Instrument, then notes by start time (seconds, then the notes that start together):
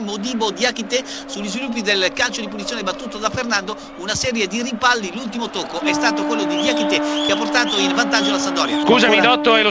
saxophone
0.00 C#4
5.78 D4
7.74 C#4
8.69 D4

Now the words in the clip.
Modibo Diachite sugli sviluppi del calcio di punizione battuto da Fernando, una serie di rimpalli, l'ultimo tocco è stato quello di Diachite che ha portato in vantaggio la Sandoria. Scusami Ancora- Dotto, è lo